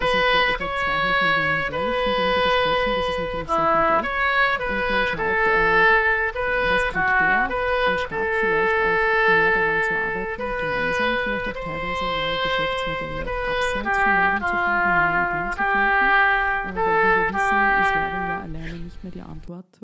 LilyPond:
\new Staff \with { instrumentName = "oboe" } { \time 4/4 \tempo 4 = 104 b'4 cis''2 b'4~ | b'2 e'4 cis''4 | b'4 a'2 b'4 | fis'4 b'4 a'2~ |
a'2 b'2 | c''2. b'4 | g'4 f'2 g'4~ | g'4 a'4 g'2 | }